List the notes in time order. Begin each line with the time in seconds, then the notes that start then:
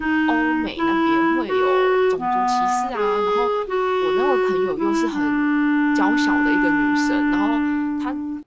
0.00 D#4
0.76 E4
1.45 F#4
2.18 B3
2.93 G#4
3.67 F#4
4.76 E4
5.11 D4